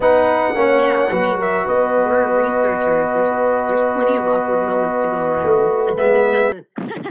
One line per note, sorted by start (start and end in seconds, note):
0.00 0.53 B3
0.00 0.55 D#4
0.00 0.56 B4
0.00 1.40 F#5
0.54 1.10 A#3
0.54 1.11 C#4
0.54 1.10 C#5
1.10 1.65 F#3
1.10 5.97 F#4
1.10 1.38 B4
1.38 1.65 A#4
1.38 1.67 E5
1.65 5.42 B3
1.65 6.51 B4
1.65 5.97 D#5
5.43 5.97 A3
5.97 6.52 G#3
5.97 6.52 B3
5.97 6.52 E5